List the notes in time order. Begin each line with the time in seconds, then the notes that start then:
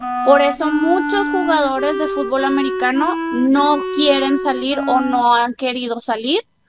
0.00 B3
0.57 D4
1.74 G4
2.34 F#4
2.91 E4
3.52 F#4
4.65 C#4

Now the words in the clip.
por eso muchos jugadores de fútbol americano no quieren salir o no han querido salir